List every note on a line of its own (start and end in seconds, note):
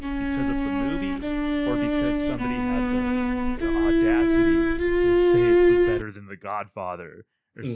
0.00 1.20 C#4
1.21 2.38 D4
2.38 3.58 B3
3.60 4.79 E4
4.79 5.99 F4